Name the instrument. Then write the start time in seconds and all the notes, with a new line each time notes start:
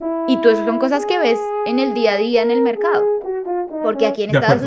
horn
0.00 E4
0.93 G#4
2.33 A#4
2.75 G#4
3.24 F#4
3.45 F4
3.70 D#4
3.92 C#4